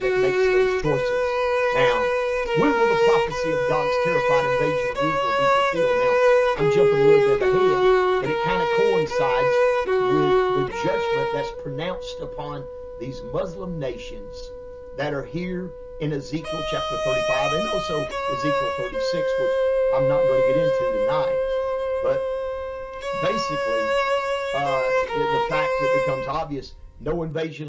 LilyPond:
\new Staff \with { instrumentName = "violin" } { \time 4/4 \tempo 4 = 73 fis'4 b'2 ais'4 | b'2 cis''4 b'4 | gis'4 fis'4 ais'4 b'4 | fis'4 ais'4 b'2~ |
b'1 | dis''2 cis''4 c''4~ | c''1 | cis''2 c''8 ais'8 c''4 | }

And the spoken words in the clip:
that makes those choices. Now, when will the prophecy of Gog's terrified invasion of Israel be fulfilled? Now, I'm jumping a little bit ahead, but it kind of coincides with the judgment that's pronounced upon these Muslim nations that are here in Ezekiel chapter 35 and also Ezekiel 36, which I'm not going to get into tonight. But basically, uh, the fact it becomes obvious no invasion